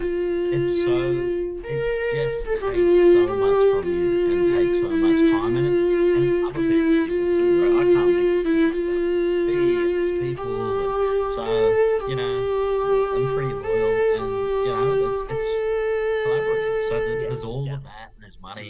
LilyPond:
\new Staff \with { instrumentName = "viola" } { \time 4/4 \tempo 4 = 110 f'2. ais'4~ | ais'8 a'16 g'16 f'4 g'4 f'4~ | f'4 e'4 f'2 | e'4 f'2~ f'8 e'8 |
f'2. g'4~ | g'4 a'4 g'2~ | g'4 a'4 g'2 | a'1 | }